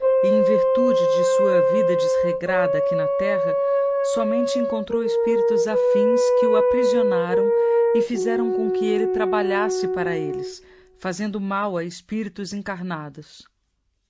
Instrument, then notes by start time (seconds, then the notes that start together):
horn
0.00 C5
2.45 C#5
4.89 A#4
5.70 B4
7.29 A#4
8.13 F#4